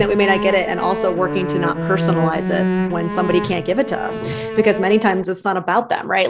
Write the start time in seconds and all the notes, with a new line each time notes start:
0.02 G#3
0.59 A3
1.16 D3
1.74 E3
2.35 F#3
2.90 G#3
3.49 A3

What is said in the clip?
that we may not get it and also working to not personalize it when somebody can't give it to us because many times it's not about them right?